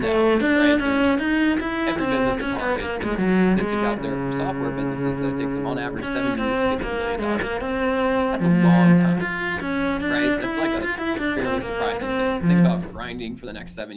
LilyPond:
\new Staff \with { instrumentName = "cello" } { \time 4/4 \tempo 4 = 150 a4 d'4 cis'4 dis'4 | e'4 c'4 cis'8 b8 ais8 gis8 | fis4 gis4 cis2~ | cis2. cis'4 |
c'4 ais4 gis8 ais8 c'4~ | c'4 f2 f'4 | cis'4 d'4 e'4 f'8 e'8 | d'8 c'8 ais4 c'4 f4 | }